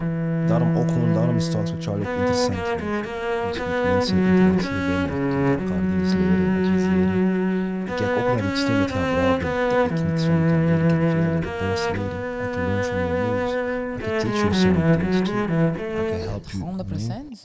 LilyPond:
\new Staff \with { instrumentName = "cello" } { \time 4/4 \tempo 4 = 118 e1 | b4 ais8 gis8 ais4 b4 | fis4 cis'4 cis4 fis4~ | fis2.~ fis8 b8~ |
b8 cis'4 c'4 b4 e8~ | e2~ e8 ais4 b8~ | b2.~ b8 a8 | gis8 fis8 e8 fis8 gis8 e8 a4 | }